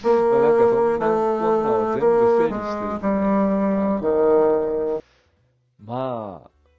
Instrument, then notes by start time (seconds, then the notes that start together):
bassoon
0.03 A#3
0.99 A3
1.99 A#3
2.49 G#3
3.01 G3
4.00 D#3